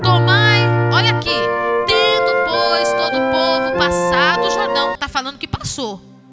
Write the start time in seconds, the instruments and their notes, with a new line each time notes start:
0.00 tuba A#2, trombone D4, horn F4, trumpet A#4
1.25 tuba A#3, trombone F4, horn A#4, trumpet D5
1.86 tuba A3, horn C5, trumpet F5
2.49 tuba A#3, horn D5, trumpet G5
3.10 tuba C4, trombone E4, horn C5
3.72 tuba F3, trombone F4, trumpet A5
4.33 tuba A#3, horn C#5
4.68 trumpet A#5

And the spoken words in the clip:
Tomai, olha aqui, tendo, pois, todo o povo passado o Jordão, está falando que passou.